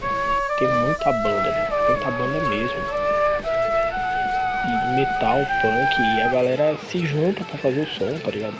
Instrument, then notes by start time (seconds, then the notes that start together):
flute
0.01 C#5
0.49 D5
0.98 E5
1.71 D5
1.95 C#5
2.91 D5
3.43 E5
3.90 F#5
5.47 G5